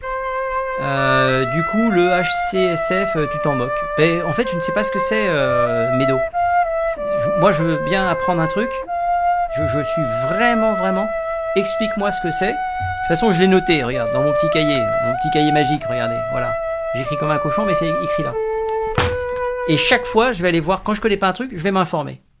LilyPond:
\new Staff \with { instrumentName = "flute" } { \time 4/4 \tempo 4 = 95 c''4. d''8 e''4 f''4 | e''4 d''2 c''4~ | c''8 d''8 e''4 f''8 e''8 d''4 | c''2 f''4 e''4~ |
e''2. fis''4~ | fis''2 d''4 e''4 | fis''4 e''2 d''4~ | d''4 a'4 b'2 | }